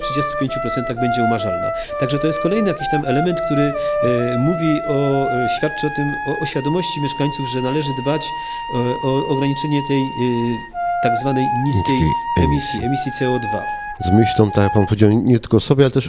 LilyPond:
\new Staff \with { instrumentName = "flute" } { \time 4/4 \tempo 4 = 129 d''4 e''4 f''4 e''4 | d''2 g''8 f''8 e''4 | d''4 e''2 f''4 | gis''2 ais''2~ |
ais''1~ | ais''2. f''4 | gis''4 ais''2 gis''8 fis''8 | gis''2 fis''4 gis''4 | }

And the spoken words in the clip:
35% będzie umarzalna. Także to jest kolejny jakiś tam element, który e, mówi o, świadczy o tym, o, o świadomości mieszkańców, że należy dbać o, o ograniczenie tej tak zwanej niskiej Niskiej emisji, emisji CO2. z myślą, tak jak pan powiedział, nie tylko o sobie, ale też